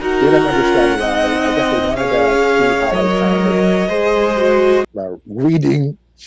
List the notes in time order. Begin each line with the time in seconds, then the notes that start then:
0.00 D#4 F#4 A#4 F#5
0.49 C#4 F4
0.99 C4 D#4 D#5
1.93 C#4 G#4 C#5 F5
2.91 F#3 A#4 D#5
3.87 G#3 G#4 C5
4.36 F#4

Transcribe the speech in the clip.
didn't understand why. I guess they wanted to see how I sounded uh, reading